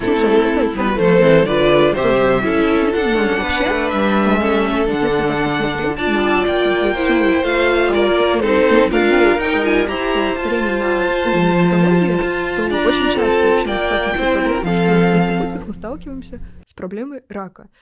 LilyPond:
<<
  \new Staff \with { instrumentName = "violin" } { \time 4/4 \tempo 4 = 123 a'4. b'8 c''4 d''4 | e''2 fis''2 | e''2 fis''2~ | fis''16 a''4 g''2 f''8.~ |
f''16 d''4 c''4 f''4 g''8 gis''16~ | gis''16 ais''4 a''2~ a''8.~ | a''2 ais''4 a''4 | g''2 f''2 | }
  \new Staff \with { instrumentName = "violin" } { \time 4/4 e'2 a'4 b'4 | c''4 a'2 b'4~ | b'4 a'2.~ | a'16 d''2 c''4.~ c''16~ |
c''16 ais'4 a'4 ais'4.~ ais'16~ | ais'16 c''2.~ c''8.~ | c''2 d''4 a'4 | d''4 c''8 ais'8 a'2 | }
  \new Staff \with { instrumentName = "viola" } { \time 4/4 c'4. b8 a8 c'8 f'4 | g'4 e'4 d'2~ | d'4 cis'4 d'2~ | d'16 f'2 e'4 f'8.~ |
f'4~ f'16 dis'4 f'4 dis'8 f'16~ | f'16 g'4 f'2~ f'8.~ | f'1~ | f'4 e'4 c'2 | }
  \new Staff \with { instrumentName = "cello" } { \time 4/4 a4. g8 f8 e8 d4 | c4 cis'4 d'8 cis'8 b8 a8 | g4 a4 d2~ | d16 d'4 ais2 a8.~ |
a16 ais4 c'4 d'4 dis'8.~ | dis'16 e'4 f'2 f8.~ | f4 f'4 d'4 c'4 | ais4 c'4 f2 | }
>>